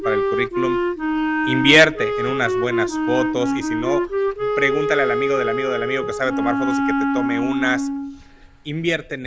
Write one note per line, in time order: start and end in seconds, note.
0.00 0.48 G4
0.51 0.95 F4
0.95 1.91 D#4
1.94 2.42 G#4
2.42 2.66 F#4
2.67 2.88 F4
2.88 3.35 D#4
3.35 3.59 C#4
3.59 3.81 D#4
3.81 4.05 F4
4.09 4.33 G4
4.35 6.24 G#4
6.24 8.16 C#4